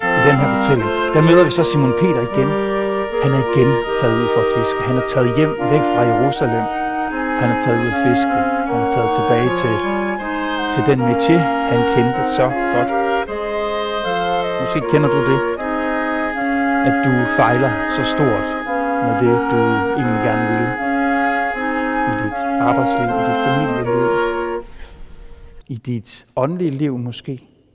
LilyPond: <<
  \new Staff \with { instrumentName = "flute" } { \time 4/4 \tempo 4 = 78 f''4 c''4 d''2~ | d''4 dis''2~ dis''16 f''8.~ | f''16 fis''4 gis''4 f''4 fis''8.~ | fis''16 gis''4. fis''8 f''4 fis''8.~ |
fis''16 f''4 dis''4 f''8 dis''8 cis''8.~ | cis''16 dis''4 f''4 dis''4.~ dis''16~ | dis''16 f''8. fis''2 f''4 | gis''4 f''4.~ f''16 dis''16 cis''4 | }
  \new Staff \with { instrumentName = "oboe" } { \time 4/4 a'8 ais'8 c''8 a'8 ais'2~ | ais'1~ | ais'4~ ais'16 gis'2 cis''8.~ | cis''4~ cis''16 c''4 ais'4.~ ais'16~ |
ais'16 gis'8 ais'8 c''2 ais'8.~ | ais'16 gis'2.~ gis'8.~ | gis'4 ais'4 gis'2~ | gis'4. ais'8 c''4 ais'4 | }
  \new Staff \with { instrumentName = "clarinet" } { \time 4/4 c'4 f'2 g'4 | gis'8 f'8 g'2~ g'16 f'8.~ | f'16 dis'2 cis'4. dis'16~ | dis'16 f'4 dis'4 cis'4. dis'16~ |
dis'16 f'8 g'8 gis'4 a'4 f'8.~ | f'16 dis'4 cis'4 dis'4.~ dis'16~ | dis'16 cis'4.~ cis'16 dis'4 cis'4 | dis'4 cis'4 c'4 f'4 | }
  \new Staff \with { instrumentName = "bassoon" } { \time 4/4 f8 g8 a8 f8 ais4 g4 | ais4 dis2~ dis16 d'8.~ | d'16 dis'4 c'4 cis'8 c'8 ais8.~ | ais16 f8 g8 gis4 ais4. c'16~ |
c'16 cis'4 gis4 f4 ais8.~ | ais16 c'4 cis'2 c'8.~ | c'16 b8. ais4 c'4 cis'4 | c'4 cis'4 a4 ais4 | }
>>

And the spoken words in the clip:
i den her fortælling, der møder vi så Simon Peter igen. Han er igen taget ud for at fiske. Han er taget hjem væk fra Jerusalem. Han er taget ud at fiske. Han er taget tilbage til, til den métier, han kendte så godt. Måske kender du det, at du fejler så stort med det, du egentlig gerne vil i dit arbejdsliv, i dit familieliv, i dit åndelige liv måske.